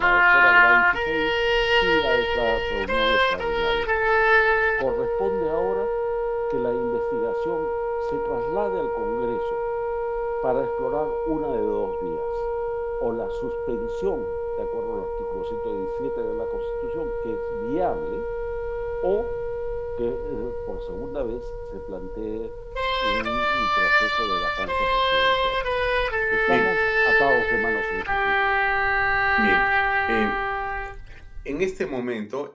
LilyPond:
\new Staff \with { instrumentName = "oboe" } { \time 4/4 \tempo 4 = 62 f'4 ais'2 c''8 ais'8 | a'4 ais'2.~ | ais'1~ | ais'1~ |
ais'1~ | ais'2.~ ais'8 c''8 | d''4. c''4 b'8 a'4~ | a'4 g'2. | }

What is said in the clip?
la doctora Gladys Echaíz, pida esta reunión extraordinaria. Corresponde ahora que la investigación se traslade al Congreso para explorar una de dos vías, o la suspensión, de acuerdo al artículo 117 de la Constitución, que es viable, o que eh, por segunda vez se plantee un proceso de vacancia presidencial. Estamos atados de manos en ese sentido. Bien. Eh, en este momento